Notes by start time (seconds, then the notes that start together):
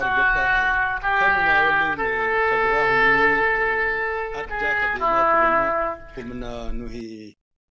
0.00 F#4
1.02 G4
1.96 A4
4.50 G#4
4.99 E4